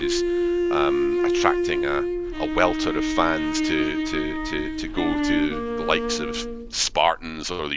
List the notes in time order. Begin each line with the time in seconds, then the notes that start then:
0.00 F4
2.31 D#4
4.95 D4
5.49 A#3